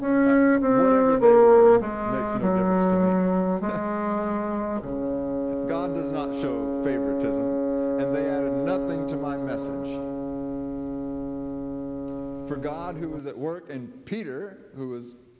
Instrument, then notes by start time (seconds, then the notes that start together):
bassoon
0.00 C#4
0.60 C4
1.20 A#3
1.80 G#3
2.41 F#3
3.61 G#3
4.82 C#3